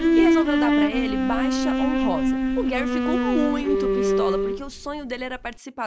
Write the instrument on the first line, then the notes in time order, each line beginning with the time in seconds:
viola
0.00 E4
0.45 D4
0.90 C4
2.71 B3
3.65 G3